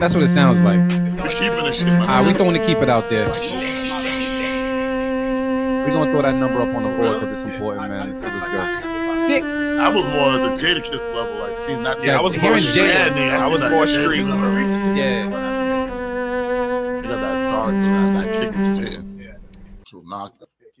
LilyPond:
\new Staff \with { instrumentName = "cello" } { \time 4/4 \tempo 4 = 102 f2 ais4 f8 g8 | a4 ais4 c'2~ | c'1~ | c'2 f'4 e'4 |
d'4 c'4 ais2~ | ais4 dis'8 d'8 c'4 d'4 | g2 c'4 b4~ | b4 c'4 g4 a8 g8 | }